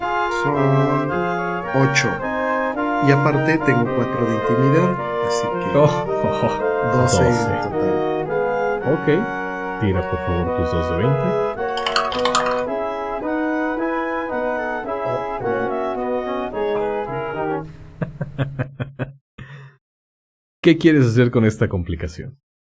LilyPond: <<
  \new Staff \with { instrumentName = "clarinet" } { \time 4/4 \tempo 4 = 109 f''4 e''4 f''4 g''4 | gis''4 f''4 g''8 f''8 dis''4~ | dis''4 d''4 c''8 d''8 dis''4 | f''2 dis''4 f''4 |
fis''2 cis''4 dis''4 | e''4 fis''8 e''8 dis''4 e''4 | fis''4 gis''4 fis''4 e''4 | fis''8 e''8 dis''4 cis''8 b'8 ais'4 | }
  \new Staff \with { instrumentName = "flute" } { \time 4/4 gis'8 ais'8 c''4. cis''4. | c''4 ais'2 c''4~ | c''4 ais'4. a'8 ais'4 | c''4 ais'8 gis'8 fis'4 gis'4 |
ais'2. b'4~ | b'4 cis''4 b'4 gis'4 | b'2~ b'8 a'8 gis'4 | fis'2 gis'4. g'8 | }
  \new Staff \with { instrumentName = "trombone" } { \time 4/4 f'4 g'4 gis'4 ais'4 | dis'4 f'4 dis'8 f'8 g'4 | f'2. dis'4~ | dis'4 d'4 ais4 b4 |
cis'2 fis'2 | gis'4 fis'2 e'4 | dis'4 e'4 dis'4 e'4 | cis'4 b8 cis'8 dis'4 e'8 dis'16 cis'16 | }
  \new Staff \with { instrumentName = "tuba" } { \time 4/4 f'4 c'4 f4 ais4 | c'4 d'4 dis'8 d'8 c'8 ais8 | a4 ais4 f4 g4 | a4 ais4 dis4 gis4 |
fis2. b4 | ais8 gis8 ais4 b4 cis'4 | dis'4 e'4 b4 cis'4 | ais4 b4 gis4 cis8 dis8 | }
>>